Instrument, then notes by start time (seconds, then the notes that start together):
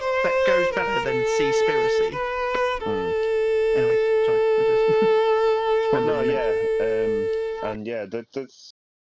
violin
0.00 C5
0.71 A#4
1.05 A4
2.11 B4
2.79 A4